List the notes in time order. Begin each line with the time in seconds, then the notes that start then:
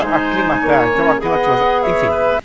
0.00 G#3 D#4 C5 G#5
0.60 A#3 C#5
0.92 C#4
1.18 B3 G#4 D#5 F#5
1.82 C#5 E5
2.10 B4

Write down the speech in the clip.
a- Aclimatar, então a climatização. Enfim,